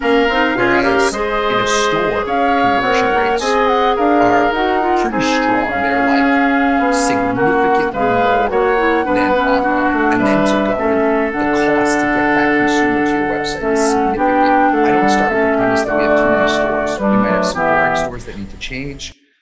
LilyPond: <<
  \new Staff \with { instrumentName = "flute" } { \time 4/4 \tempo 4 = 106 f''2 dis''2 | f''4 fis''4 gis''8 fis''8 f''4 | fis''4 gis''4 f''2~ | f''4 fis''4 f''4 fis''4~ |
fis''2 e''2 | fis''1 | e''8 fis''8 g''4 fis''4 e''4 | d''2 b'4 e''4 | }
  \new Staff \with { instrumentName = "oboe" } { \time 4/4 ais'4 gis'8 ais'8 c''2 | cis''2 dis''4 ais'4~ | ais'4 gis'2.~ | gis'4 fis'4 b'4 cis''4 |
b'4 fis'4 b'4 a'4~ | a'1~ | a'4 g'4 a'4. g'8 | fis'2 d'4 g'4 | }
  \new Staff \with { instrumentName = "clarinet" } { \time 4/4 cis'8 dis'8 f'8 g'8 gis'2~ | gis'4 ais'4 gis'2 | fis'8 f'8 dis'4 cis'2~ | cis'2 gis'4 fis'8 e'8 |
d'8 cis'8 d'2 cis'4 | d'1 | cis'4 d'2 cis'4 | a2 g8 a8 b4 | }
  \new Staff \with { instrumentName = "bassoon" } { \time 4/4 ais8 c'8 cis'4 gis2 | cis'4 c'8 ais8 c'4 d'4 | dis'4 c'4 cis'2 | b4 ais4 gis4 ais4 |
b4. a8 g4 a4 | d1 | a4 b4 a8 g8 a4 | d2 g8 fis8 e4 | }
>>